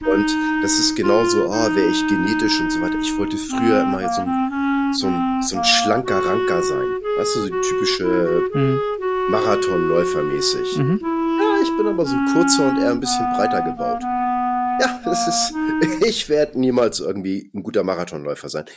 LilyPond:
\new Staff \with { instrumentName = "clarinet" } { \time 4/4 \tempo 4 = 120 dis'2 f'4 dis'4~ | dis'2. c'4 | ais8 c'8 cis'4 c'4 ais4 | fis'2 gis'4 fis'4 |
e'8 fis'8 gis'4 fis'2~ | fis'2 e'2 | cis'2 b4. ais8 | b2 ais4 dis'4 | }